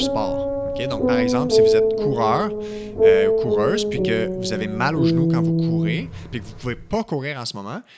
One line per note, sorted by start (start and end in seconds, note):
0.00 0.98 C#4
1.00 1.49 B3
1.49 1.97 A3
1.97 2.96 G#3
2.97 3.45 A3
3.45 3.94 G#3
3.97 4.95 F#3
4.95 5.93 E3